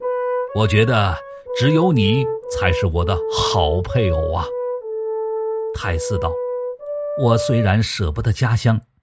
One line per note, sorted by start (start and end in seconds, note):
0.00 0.48 B4
0.48 1.44 C#5
1.46 1.92 B4
1.92 2.41 A4
2.42 2.91 B4
2.93 3.86 A4
3.86 4.35 C#5
4.39 4.81 B4
4.81 5.78 A4
5.81 6.78 B4
6.79 7.72 D5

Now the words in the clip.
我觉得只有你才是我的好配偶啊。”太师道：“我虽然舍不得家乡。”